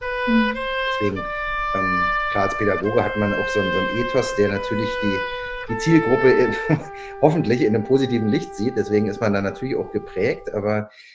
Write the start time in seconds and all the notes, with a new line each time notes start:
0.01 B4
0.54 C5
1.15 D5
2.84 C5
4.53 B4
5.68 A4
6.78 G4